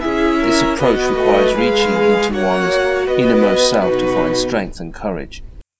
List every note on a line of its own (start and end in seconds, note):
0.00 0.78 C#4
0.00 0.78 E4
0.00 0.39 G#4
0.00 0.76 E5
0.40 0.78 A#4
0.78 1.14 B3
0.78 1.55 F#4
0.78 2.30 B4
0.78 1.55 D#5
1.14 1.52 A3
1.55 2.32 G#3
1.55 2.30 G#4
1.55 2.32 F5
2.30 3.07 A#3
2.30 3.82 F#4
2.30 3.06 C#5
2.30 3.07 F#5
3.06 3.83 B3
3.06 3.80 B4
3.06 3.80 D#5
3.80 4.62 B2
3.80 4.60 D#4
3.80 4.56 F#4
3.80 4.56 B4